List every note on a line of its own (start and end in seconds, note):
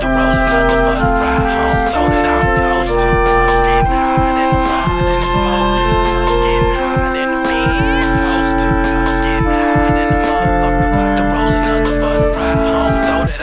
0.00 1.93 C4
0.00 0.49 C4
0.00 0.97 G4
0.00 0.97 E5
0.49 0.95 A#3
0.95 1.92 A3
0.95 1.44 F4
0.95 2.91 F5
1.44 1.92 G4
1.93 2.42 D4
1.93 3.86 F4
1.93 2.86 A4
2.43 2.87 C4
2.86 3.84 A#3
2.86 3.82 D5
2.86 4.84 G5
3.84 4.83 C4
3.84 4.83 E4
3.84 7.47 C5
4.83 5.31 F3
4.83 7.24 F4
4.83 6.74 A5
5.31 5.80 G3
5.82 6.27 A3
6.27 6.75 A#3
6.74 7.73 C4
6.74 9.40 G5
7.24 10.38 E4
7.49 7.73 A#4
7.73 9.42 C#4
7.73 12.83 A4
9.43 10.39 D4
9.43 11.36 F5
10.39 10.87 F3
10.39 12.32 D4
10.90 11.35 G3
11.35 12.32 A3
11.35 11.84 E5
11.88 12.33 D5
12.32 13.27 A2
12.32 13.27 C#4
12.32 13.27 E5
12.83 13.27 G4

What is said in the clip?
to roll another for the ride home so that I'm coasting. Getting high in the mud and smoking. Getting high in the beat. Coasting. Getting high in the motherfucker. About to roll another for the ride home so that